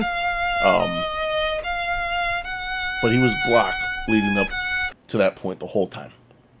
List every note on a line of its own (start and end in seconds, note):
0.00 0.79 F5
0.79 1.61 D#5
1.63 2.44 F5
2.44 4.07 F#5
4.07 4.48 G#5
4.50 4.91 F#5